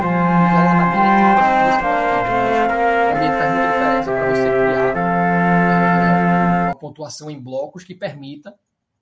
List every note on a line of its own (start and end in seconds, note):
0.00 0.91 F3
0.00 1.36 F4
0.00 2.68 C5
0.00 0.93 G#5
0.93 1.37 G3
0.93 1.82 G5
1.37 1.79 C4
1.37 1.82 D#4
1.79 2.24 A#3
1.79 2.26 D4
1.79 4.06 F5
2.26 2.70 A3
2.26 6.73 C4
2.68 3.14 A#3
2.68 3.13 A#4
3.14 4.06 C4
3.14 4.03 A4
4.06 4.94 C3
4.06 4.94 G4
4.06 4.94 E5
4.94 6.73 F3
4.94 6.73 A4
4.94 6.73 F5